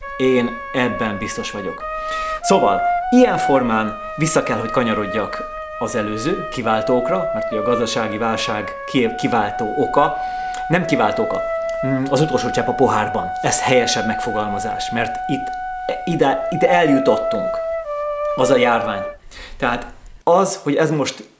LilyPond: \new Staff \with { instrumentName = "flute" } { \time 4/4 \tempo 4 = 100 cis''2. dis''4 | f''4 fis''4 dis''2~ | dis''2. e''4~ | e''8 d''8 cis''2 fis''4~ |
fis''2 e''2 | fis''1~ | fis''2. e''8 fis''16 g''16 | e''4.~ e''16 d''2~ d''16 | }